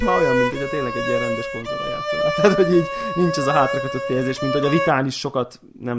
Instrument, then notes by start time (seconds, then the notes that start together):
violin
0.00 B4
0.54 C#5
1.64 D5
2.72 C#5
4.36 D5
4.63 C#5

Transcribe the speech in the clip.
már olyan, mint hogyha tényleg egy ilyen rendes konzolra játszaná. Tehát, hogy így nincs ez a hátrakötött érzés, mint hogy a vitán is sokat, nem